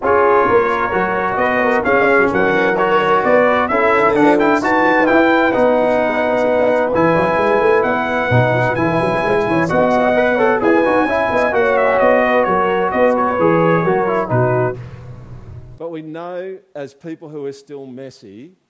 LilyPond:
<<
  \new Staff \with { instrumentName = "trumpet" } { \time 4/4 \tempo 4 = 130 cis''2. dis''4 | f''4 fis''4 cis''4 d''4 | e''4 fis''8 g''8 a''4 g''4 | fis''2. gis''4~ |
gis''4 fis''2 gis''4~ | gis''4 fis''2 gis''4~ | gis''4 fis''8 e''8 dis''4 cis''4 | dis''8 cis''2~ cis''8 b'4 | }
  \new Staff \with { instrumentName = "horn" } { \time 4/4 gis'4 ais'2 b'8 ais'8 | gis'4 ais'2 b'4 | a'2 b'2~ | b'1~ |
b'1~ | b'8 cis''8 dis''4. cis''8 b'4 | e''8 dis''8 cis''4. b'8 ais'4 | b'2 ais'4 fis'4 | }
  \new Staff \with { instrumentName = "trombone" } { \time 4/4 f'2 fis'2 | cis'2 fis'2 | e'4 d'8 e'8 fis'4 e'4 | dis'2. e'4~ |
e'2 dis'4 e'4~ | e'4 fis'4 b'8 a'8 gis'8 fis'8 | e'4 fis'2.~ | fis'4 gis'4 fis'8 e'8 dis'4 | }
  \new Staff \with { instrumentName = "tuba" } { \time 4/4 cis'4 ais4 fis4 b4 | cis'4 fis2 b4 | cis'4 d'4 dis'4 e'4 | b2. e8 fis8 |
gis8 a8 b4 b,4 e8 fis8 | gis8 e8 b2 e'8 dis'8 | cis'8 b8 ais4 b4 fis4 | b4 e4 fis4 b,4 | }
>>